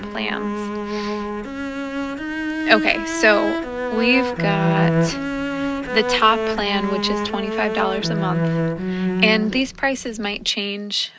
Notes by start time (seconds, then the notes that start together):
0.00 G#3
1.44 C#4
2.17 D#4
2.92 E4
3.63 B3
4.37 E3
5.11 C#4
5.86 B3
6.20 A3
6.58 G#3
7.28 A3
8.03 E3
8.77 F#3